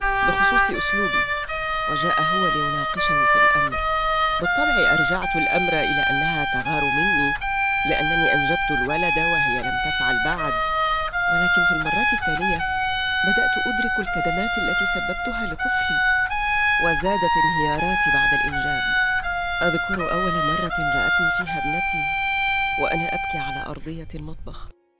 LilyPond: \new Staff \with { instrumentName = "oboe" } { \time 4/4 \tempo 4 = 81 g'4 d''4 dis''2 | d''4 dis''4 f''4 g''4~ | g''4 gis''4 g''2 | gis''4 fis''4 dis''4 f''4 |
gis''8 fis''16 gis''16 fis''2 f''4~ | f''4 fis''4 gis''4 ais''4 | gis''4 fis''4 f''4 dis''4 | f''4 g''2. | }